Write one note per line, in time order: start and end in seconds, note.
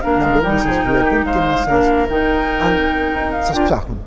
0.00 0.21 A#3
0.00 0.42 D4
0.00 0.64 A#4
0.00 0.41 F5
0.21 0.41 G#3
0.43 0.64 G3
0.43 1.67 D#4
0.43 1.25 G5
0.64 0.84 F3
0.64 0.84 G#4
0.84 1.24 D#3
0.84 1.04 A#4
1.04 1.24 G4
1.24 1.65 G#3
1.24 1.67 C5
1.24 2.07 F5
1.67 2.09 A#3
1.67 2.08 D4
1.67 3.70 A#4
2.08 3.11 D#3
2.08 3.52 D#4
2.08 3.31 G5
3.13 3.53 D#4
3.31 3.52 F5
3.52 3.70 D4
3.52 3.70 F4
3.52 3.70 G5